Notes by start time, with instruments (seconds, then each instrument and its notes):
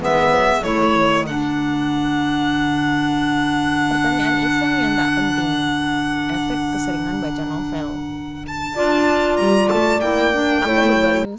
0.00 double bass G#3, clarinet B3, horn B4, violin E5
0.62 double bass A3, clarinet E4, horn A4, violin C#5
1.24 double bass D3, clarinet D4, violin F#5
8.47 violin A5
8.74 double bass D4, clarinet F4, horn D5
9.36 double bass G3, violin A#5
9.69 double bass A3, violin A5
10.00 double bass A#3, clarinet E4, violin G5
10.32 clarinet D4
10.63 double bass A3, clarinet E4, horn C#5